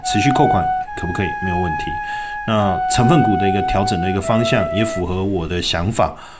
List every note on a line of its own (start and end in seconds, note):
0.00 0.85 F#5
0.85 2.54 G#5
2.54 4.19 F#5
4.19 5.04 E5